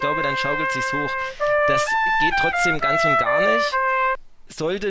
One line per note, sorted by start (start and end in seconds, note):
0.00 1.36 C5
1.39 1.85 D5
1.86 2.31 A5
2.31 2.52 G5
2.52 2.75 F5
2.80 3.25 E5
3.25 3.71 D5
3.72 4.15 C5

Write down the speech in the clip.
glaube, dann schaukelt sich's hoch. Das geht trotzdem ganz und gar nicht. Sollte